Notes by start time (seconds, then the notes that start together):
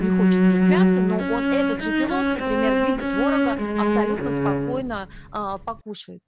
0.00 F#3
1.19 C#4
1.79 D#4
2.09 C#4
2.39 C4
2.99 C#4
3.57 G#3
4.19 C#3